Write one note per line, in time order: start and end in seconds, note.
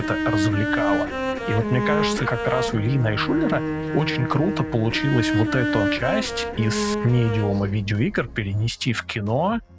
0.00 0.52 D#4
0.52 1.06 D4
1.10 1.37 C4
1.37 1.61 A#3
1.61 2.16 G#3
2.21 2.72 A#3
2.72 4.90 D#3
4.92 5.45 D#4
5.45 6.00 D4
6.00 6.25 C4
6.25 6.52 A#3
6.56 7.08 G#3
7.08 7.62 A#3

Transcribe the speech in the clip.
это развлекало. И вот мне кажется, как раз у Ильи Найшулера очень круто получилось вот эту часть из медиума видеоигр перенести в кино.